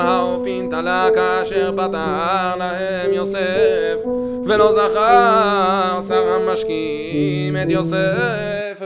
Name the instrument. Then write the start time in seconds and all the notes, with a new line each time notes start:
tuba
0.00 B3
1.00 A3
1.51 G3
2.03 F#3
3.02 G3
3.55 A3
4.03 B3
4.56 A3
5.07 G3
6.08 A3
7.10 D3
7.63 E3
8.10 F#3